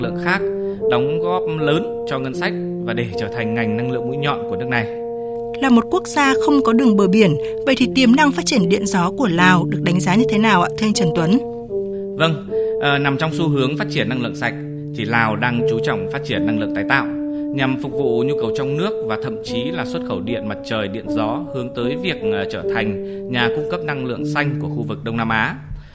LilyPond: \new Staff \with { instrumentName = "tuba" } { \time 4/4 \tempo 4 = 77 f8 g8 a4 ais4 f4 | ais1 | a2 f4 g4 | d4 a4 ais4 g4 |
a4 d2. | a4 d'2 a4~ | a4 b4 cis'4 d'8 cis'8 | b8 a8 g4 a4 d4 | }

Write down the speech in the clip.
lượng khác đóng góp lớn cho ngân sách và để trở thành ngành năng lượng mũi nhọn của nước này là một quốc gia không có đường bờ biển, vậy thì tiềm năng phát triển điện gió của Lào được đánh giá như thế nào ạ, thưa anh Trần Tuấn? Vâng, à, nằm trong xu hướng phát triển năng lượng sạch thì Lào đang chú trọng phát triển năng lượng tái tạo nhằm phục vụ nhu cầu trong nước và thậm chí là xuất khẩu điện mặt trời, điện gió hướng tới việc ờ, trở thành nhà cung cấp năng lượng xanh của khu vực Đông Nam Á.